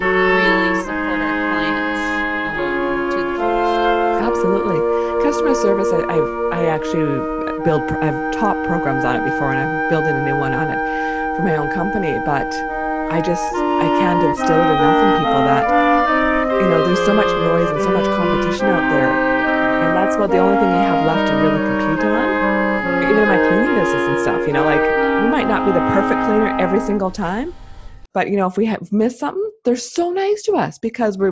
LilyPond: <<
  \new Staff \with { instrumentName = "flute" } { \time 4/4 \tempo 4 = 71 cis''4 c''2 cis''4 | f''4 d''2. | dis''4 g''2.~ | g''2.~ g''8 gis''8 |
ais''4 g''4 f''4 dis''4 | d''2 c''4 dis''4 | f''4 dis''8 cis''8 c''4 cis''8 c''8 | ais'2 gis'2 | }
  \new Staff \with { instrumentName = "oboe" } { \time 4/4 a'4 gis'2. | c''4 ais'2.~ | ais'1~ | ais'1~ |
ais'4 dis''4. d''4 c''8~ | c''4 b'4 g'2 | ais'2 gis'2~ | gis'4 g'4 dis'2 | }
  \new Staff \with { instrumentName = "clarinet" } { \time 4/4 fis'8 e'8 dis'2 f'4~ | f'1 | dis'1~ | dis'1 |
f'4 dis'8 d'8 c'8 d'8 dis'8 g'8 | gis'4 g'8 f'8 dis'2 | cis'4 dis'2 cis'8 dis'8 | f'4 dis'8 cis'8 c'2 | }
  \new Staff \with { instrumentName = "bassoon" } { \time 4/4 fis4 gis2 cis4 | a4 ais2. | dis1~ | dis2. dis'4 |
d'4 c'8 ais8 a8 b8 c'4 | f4 g4 c4 c'4 | ais8 gis8 g4 gis8 g8 f8 dis8 | cis4 dis4 gis,2 | }
>>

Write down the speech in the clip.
really support our clients um to the fullest So, Absolutely. Customer service, I, I've, I actually build, I've taught programs on it before and I'm building a new one on it for my own company. But I just, I can't instill it enough in people that, you know, there's so much noise and so much competition out there. mhm, And that's about the only thing you have left to really compete on. Yeah Even in my cleaning business and stuff, you know, like Yeah. we might not be the perfect cleaner every single time. But you know, if we have missed something, they're so nice to us because we're,